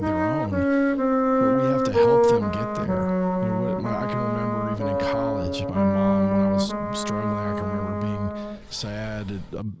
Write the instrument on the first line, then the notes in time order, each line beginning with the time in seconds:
bassoon
0.00 D#4
0.51 C#4
0.96 C4
1.93 A#3
2.39 G#3
2.86 F#3
3.82 G#3
4.77 C#3
5.73 G3
6.67 G#3